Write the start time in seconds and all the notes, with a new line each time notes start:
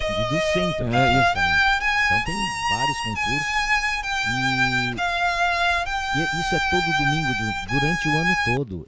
0.00 D#5
0.92 F5
1.35 G5
1.80 G#5
2.25 A#5
3.15 G#5
4.02 G5
4.97 F5
5.85 G5
7.68 G#5